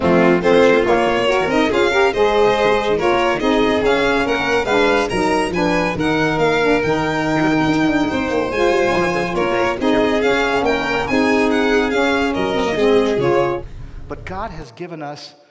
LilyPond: <<
  \new Staff \with { instrumentName = "violin" } { \time 4/4 \tempo 4 = 141 f'4 c''4 cis''4. dis''8 | f''4 dis''2 cis''4 | dis''4 f''4 fis''4 f''4 | ais''4 gis''4 fis''4 f''4 |
g''1 | gis''2 cis''4 dis''4 | f''4 g''4 gis''4 fis''4 | f''4 dis''2 cis''4 | }
  \new Staff \with { instrumentName = "violin" } { \time 4/4 c'4 f'2 ais'4 | gis'8 ais'8 c''2 ais'4 | gis'2 ais'4 b'4 | ais'4 b'4 ais'2~ |
ais'2. c''4~ | c''2 ais'4 gis'4~ | gis'4 ais'4 gis'2~ | gis'4 ais'4 gis'2 | }
  \new Staff \with { instrumentName = "saxophone" } { \time 4/4 a4 c'4 ais4 fis'8 dis'8 | f'8 g'8 gis'2 f'4 | dis'4 cis'2 d'4 | dis'4 d'4 dis'4. d'8 |
dis'1 | f'2. dis'4 | cis'2 dis'2 | cis'4. c'16 ais16 c'4 f'4 | }
  \new Staff \with { instrumentName = "tuba" } { \time 4/4 f4 a4 ais4. c'8 | cis'4 gis2 ais4 | c'4 cis'4 ais4 gis4 | fis4 f4 dis4 ais4 |
dis2 dis'8 d'8 c'8 ais8 | gis8 g8 f4 ais4 c'4 | cis'4 ais4 c'2 | cis'4 fis4 gis4 cis4 | }
>>